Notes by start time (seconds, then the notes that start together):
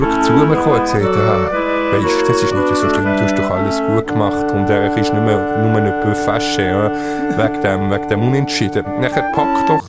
0.00 A3 C#4 E4 A4
0.49 G#3 B3 B4
0.98 F#3 F#4 A4 D5
1.50 G#3 E4 B4
2.00 A#3 F#4 C#5
2.50 B3 D4 D5
2.79 A3
3.02 G3 B4 E5
3.51 A3 C#4 A4
4.03 D3 D4 F#5
8.82 D4
9.11 G5
9.29 C#4 E4 A5